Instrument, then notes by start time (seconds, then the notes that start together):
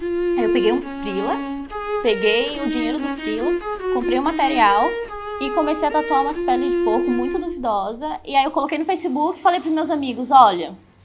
viola
0.00 F4
0.82 C#4
1.70 G#4
2.06 A#4
2.55 D#4
2.99 C#4
3.17 D#4
3.40 F4
3.60 G#4
3.79 F#4
4.01 F4
4.26 D#4
4.65 A#4
5.08 G#4
5.90 A#4
6.34 F4